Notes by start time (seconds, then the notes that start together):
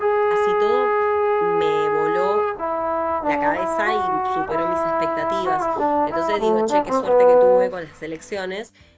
0.00 G#4
2.58 E4
3.22 D4
3.54 E4
3.85 F#4
4.51 E4
5.45 F#4
5.61 E4
5.78 D4
6.10 E4
6.38 A3
6.68 D4
6.88 C4
7.06 B3